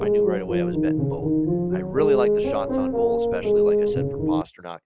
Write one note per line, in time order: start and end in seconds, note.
0.00 0.24 G#3
0.24 0.49 F#3
0.49 0.73 F3
0.73 0.97 D#3
0.98 1.21 C#3
1.21 1.46 D#3
1.46 1.70 F3
1.70 1.94 F#3
1.96 2.44 G#3
2.44 2.68 C#4
2.69 2.92 C4
2.92 3.42 A#3
3.43 3.92 G#3
3.95 4.18 C#3
4.18 4.42 D#3